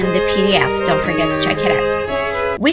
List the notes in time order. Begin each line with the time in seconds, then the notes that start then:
0.00 G#3 G#4 C5 D#5
0.51 G3 A#4
0.79 C5
1.04 D#3 G#4 C#5
1.30 G4
1.53 G#3 G#4 C5
2.06 C#4 C#5 E5
2.32 B4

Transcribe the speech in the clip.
in the PDF. Don't forget to check it out. We